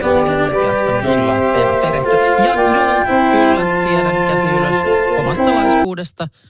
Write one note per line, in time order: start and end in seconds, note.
0.00 0.26 B3
0.00 0.51 B3
0.00 0.51 G4
0.00 1.02 D5
0.26 0.51 D4
0.51 1.02 G3
0.51 2.04 G4
0.51 1.03 B4
1.02 1.53 C4
1.02 2.55 C5
1.02 2.04 E5
1.53 2.04 A#3
2.04 2.54 A3
2.04 3.06 F4
2.04 2.56 F5
2.54 3.04 A#3
2.54 3.06 D5
2.54 3.57 G5
3.06 3.56 C4
3.06 3.56 E4
3.06 5.60 C5
3.56 4.83 F3
3.56 5.34 F4
3.56 5.35 A5
4.84 5.08 A3
5.08 5.33 A#3
5.35 5.85 C4
5.35 5.85 E4
5.35 5.85 G5
5.60 5.85 A#4